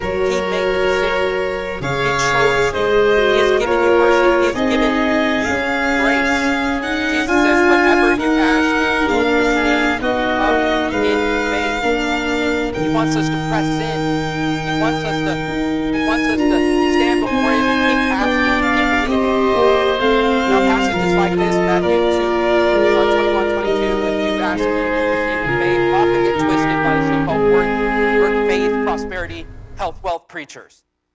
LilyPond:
<<
  \new Staff \with { instrumentName = "violin" } { \time 4/4 \tempo 4 = 66 cis''2 f''4 dis''4 | cis''4 dis''4 f''4. fis''8 | gis''4 fis''4 f''4 dis''4 | f''2 g''2~ |
g''4. gis''8 ais''4 gis''4 | g''8 f''8 dis''4 f''4. dis''8 | d''2 dis''4 c''4 | ais'2 gis'2 | }
  \new Staff \with { instrumentName = "oboe" } { \time 4/4 ais'2 cis''4 c''4 | ais'4 gis'2. | f'4 ais'4. gis'8 fis'4 | b'4 ais'2.~ |
ais'2. c''4 | d''4 c''2 ais'8 a'8 | ais'2. gis'4~ | gis'4 g'4 gis'2 | }
  \new Staff \with { instrumentName = "viola" } { \time 4/4 fis'2 gis'4. fis'8 | f'4 dis'4 cis'4. dis'8 | f'4 dis'4 d'4 dis'4~ | dis'4 d'4 dis'2~ |
dis'2 f'4 dis'4 | d'4 g'4 c'4 f'4~ | f'2 dis'2 | f'4 dis'8 cis'8 c'2 | }
  \new Staff \with { instrumentName = "tuba" } { \time 4/4 fis2 cis4 gis4 | ais4 c'4 cis'2 | d'4 dis'4 ais4 b8 ais8 | gis4 ais4 dis2~ |
dis4 dis'4 d'4 c'4 | b4 c'8 ais8 a8 g8 f4 | ais4 gis4 g4 gis4 | cis4 dis4 gis2 | }
>>